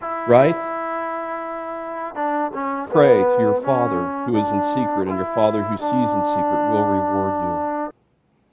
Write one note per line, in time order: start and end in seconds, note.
0.01 2.15 E4
2.15 2.51 D4
2.53 2.89 C#4
2.90 3.62 B3
3.62 4.32 C#4
4.32 5.04 D4
5.09 5.79 E4
5.79 7.91 D4